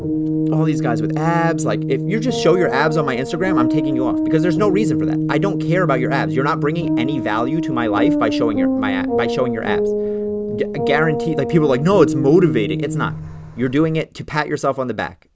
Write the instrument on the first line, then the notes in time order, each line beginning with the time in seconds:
tuba
0.00 D#3
2.28 A#3
3.42 D#4
4.57 D#3
6.80 D#4
7.96 D4
8.54 C4
9.08 A#3
9.63 G#3
10.76 A#3
11.91 D#3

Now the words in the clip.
all these guys with abs. Like, if you just show your abs on my Instagram, I'm taking you off because there's no reason for that. I don't care about your abs. You're not bringing any value to my life by showing your my by showing your abs. G- guaranteed. Like people are like, no, it's motivating. It's not. You're doing it to pat yourself on the back.